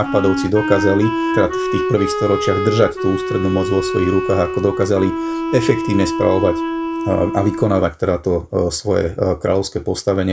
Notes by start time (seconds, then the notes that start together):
0.00 C#4
0.52 D#4
0.99 E4
1.48 F#4
1.95 G#4
2.94 F#4
4.93 E4